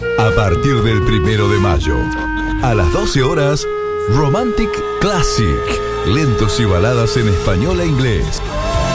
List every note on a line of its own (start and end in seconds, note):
0.01 0.45 A#4
0.45 0.87 G#4
0.87 1.32 F#4
1.35 1.79 F4
1.79 2.68 D#4
2.68 3.13 F4
3.14 3.58 G4
3.58 8.06 G#4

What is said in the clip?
A partir del primero de mayo. A las 12 horas, Romantic Classic. Lentos y baladas en español e inglés.